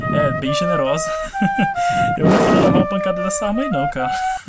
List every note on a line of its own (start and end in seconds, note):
0.00 0.43 D#5
0.44 0.85 D5
0.85 1.28 D#5
1.32 1.74 G5
1.74 2.18 F5
2.20 2.61 D#5
2.61 3.49 D5
3.52 3.71 D#5
3.71 3.93 F5
3.96 4.37 F#5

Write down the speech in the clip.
É, bem generosa. Eu não queria levar uma pancada dessa arma aí, não, cara.